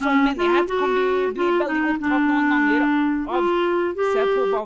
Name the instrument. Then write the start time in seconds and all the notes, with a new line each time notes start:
clarinet
0.00 C#4
0.35 F4
0.67 F#4
1.35 F4
1.65 D#4
1.99 D4
3.29 F4
3.94 G4